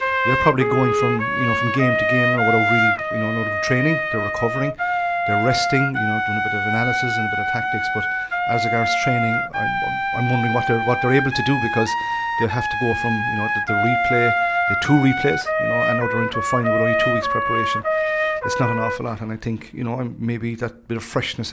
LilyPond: \new Staff \with { instrumentName = "trumpet" } { \time 4/4 \tempo 4 = 101 c''4 gis'4 cis''4 dis''4 | f''4 dis''2. | f''2 fis''2~ | fis''2 f''2 |
g''2. gis''4 | ais''4 gis''2 f''4~ | f''4 fis''4 dis''4 b'8 cis''8 | dis''4 cis''4 dis''4 b'4 | }